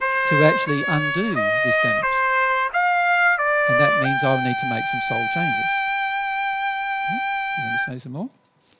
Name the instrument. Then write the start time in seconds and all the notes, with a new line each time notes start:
trumpet
0.01 C5
0.66 C#5
1.35 D#5
2.02 C5
2.73 F5
3.38 D5
4.03 G5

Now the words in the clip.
to actually undo this damage. And that means I'll need to make some soul changes. Yeah? You want to say some more?